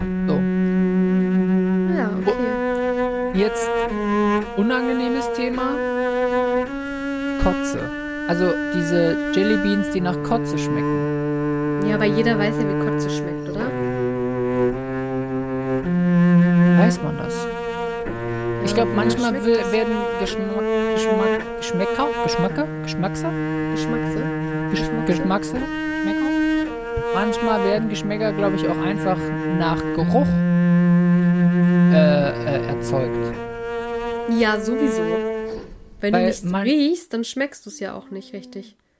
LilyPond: \new Staff \with { instrumentName = "cello" } { \time 4/4 \tempo 4 = 54 fis2 b4 ais8 gis8 | ais4 b4 cis'4 d'4~ | d'4 d2.~ | d16 b,4 c4 f4 ais8.~ |
ais16 ais,4 ais4 a4 ais8.~ | ais16 dis2~ dis8. dis'4 | ais4 dis2 f4~ | f4 ais,4 ais4 a4 | }